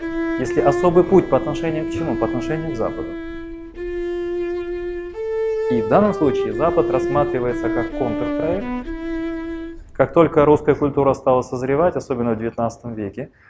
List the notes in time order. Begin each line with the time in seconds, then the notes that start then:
0.00 E4
0.44 F4
0.93 E4
3.75 F4
5.14 A4
6.05 G4
6.52 F4
7.49 E4
7.91 D4
8.59 B3
8.85 E4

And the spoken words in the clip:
Если особый путь по отношению к чему? По отношению к Западу. И в данном случае Запад рассматривается как контрпроект. Как только русская культура стала созревать, особенно в XIX веке,